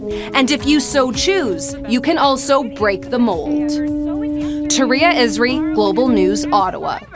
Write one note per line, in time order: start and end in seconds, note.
0.00 1.13 G#3
1.13 3.43 C#4
3.43 5.45 D4
5.47 6.05 D#4
6.05 6.61 D4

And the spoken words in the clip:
And if you so choose, you can also break the mold. Touria Izri, Global News, Ottawa.